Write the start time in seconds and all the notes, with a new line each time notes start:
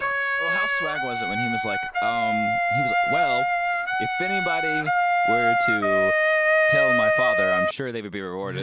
0.00 C#5
0.94 F#5
1.94 F5
3.86 F#5
4.85 F5
5.81 D#5